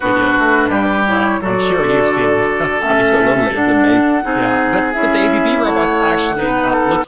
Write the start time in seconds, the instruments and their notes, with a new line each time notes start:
0.00 bassoon B3, clarinet D4, oboe F#4, flute B4
0.38 bassoon A3
0.69 bassoon G3, oboe G4
1.07 clarinet E4, flute C#5
1.40 bassoon F#3, clarinet F#4, oboe A4, flute D5
1.76 bassoon D3
2.81 bassoon A3, clarinet C#4, flute E5
3.53 bassoon D4, clarinet D4, flute F#5
4.22 bassoon C4, clarinet D#4, oboe G#4
4.93 bassoon C#4, clarinet E4, flute E5
5.63 bassoon A3, oboe C#5, flute F#5
6.35 bassoon B3, clarinet D#4, oboe B4
6.71 oboe A4